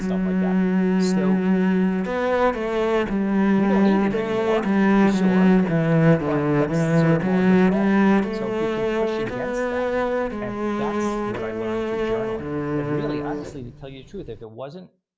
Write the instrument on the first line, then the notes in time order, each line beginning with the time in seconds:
cello
0.00 F#3
2.05 B3
2.54 A3
3.09 G3
4.11 A3
4.64 G3
5.13 F#3
5.69 E3
6.20 D3
6.68 E3
7.22 F#3
7.72 G3
8.23 A3
9.29 B3
10.31 G#3
11.37 A3
12.39 D3